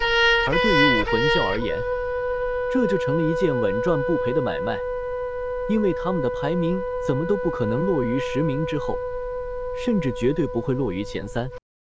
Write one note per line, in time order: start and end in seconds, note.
0.00 0.50 A#4
0.51 1.04 B4
1.06 1.57 A#4
1.57 11.57 B4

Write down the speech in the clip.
而对于武魂教而言，这就成了一件稳赚不赔的买卖，因为他们的排名怎么都不可能落于十名之后。甚至绝对不会落于前三。